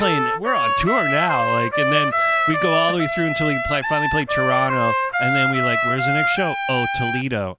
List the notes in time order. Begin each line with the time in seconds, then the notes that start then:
0.00 A4
0.44 C#5
0.86 E5
1.28 C5
1.71 D5
2.11 E5
2.53 D5
2.98 E5
3.81 A5
4.27 D5
4.68 C5
5.12 F5
5.54 E5
5.97 F5
6.36 G5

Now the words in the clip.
playing, we're on tour now. Like, and then we go all the way through until we play finally play Toronto, and then we like, where's the next show? Oh, Toledo.